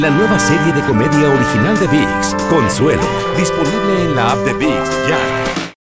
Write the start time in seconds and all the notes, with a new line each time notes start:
0.00 G3 D4 G4 A#4
0.92 F#3 A4 D5
1.84 G3 G4 B4
2.29 A4 C5
2.75 G4 B4 D5
3.22 F3
3.68 E3
4.15 G3
4.61 C4 C5 E5